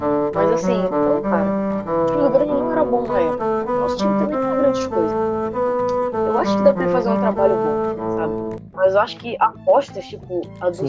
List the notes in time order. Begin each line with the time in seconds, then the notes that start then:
0.00 D3
0.33 E3
0.61 F#3
0.90 D3
1.22 G3
1.84 E3
2.46 B2
3.06 B3
3.38 A3
3.65 B3
3.98 G3
4.31 C4
4.90 A3
5.52 B3
6.11 A3
6.43 G3
6.74 F3
7.04 G3
7.34 A3
7.95 A2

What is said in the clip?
Mas assim, então, cara, o time do Grêmio não era bom na época. Nosso time também não é grandes coisas. Eu acho que dá pra ele fazer um trabalho bom, sabe? Mas eu acho que apostas, tipo a do Sim.